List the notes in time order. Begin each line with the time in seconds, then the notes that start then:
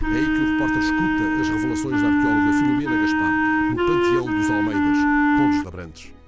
0.01 D#4
1.88 D4
2.83 D#4
3.75 F4
4.23 D#4
4.70 D4